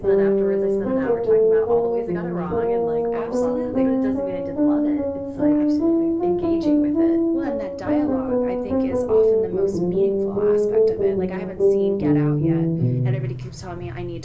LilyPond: \new Staff \with { instrumentName = "tuba" } { \time 4/4 \tempo 4 = 145 g2 c'8 ais8 a4 | ais4 f4 ais2 | b4 c'4 cis'4 d'4 | cis'4 d'4 e'4 f'8 e'8 |
d'8. e'4~ e'16 cis'4 d'8 c'8 | b4 c'8 b8 a4 g8 f8 | g4 gis4 a8 g8 fis4 | g4 d4 e4 b,4 | }